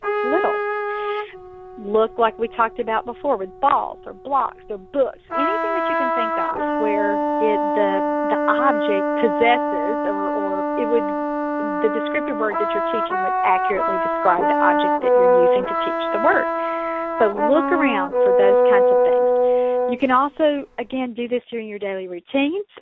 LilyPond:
\new Staff \with { instrumentName = "trombone" } { \time 4/4 \tempo 4 = 96 gis'2 fis'2~ | fis'1~ | fis'8 e'2 d'4.~ | d'1~ |
d'1 | e'4 fis'4 e'4 d'4 | b4 e'2~ e'8. d'16 | cis'4 b2. | }